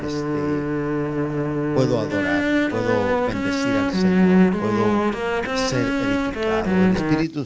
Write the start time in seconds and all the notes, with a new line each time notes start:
0.00 D3
2.10 D4
2.70 B3
3.32 C#4
3.92 F#3
4.52 G#3
5.13 A#3
5.45 C4
5.72 C#4
6.34 A3
6.65 F#3
6.97 D#3